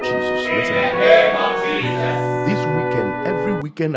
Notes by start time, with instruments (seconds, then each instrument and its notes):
0.00 tuba B3, trombone D#4, horn F#4, trumpet D#5
0.44 trombone E4, horn B4
0.91 tuba F#3, trombone F#4, trumpet C#5
1.36 horn A#4
1.80 tuba B2, trombone D4, horn F#4, trumpet B4
2.70 tuba B3
3.16 horn G#4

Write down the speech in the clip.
Jesus. In the name of Jesus. This weekend, every weekend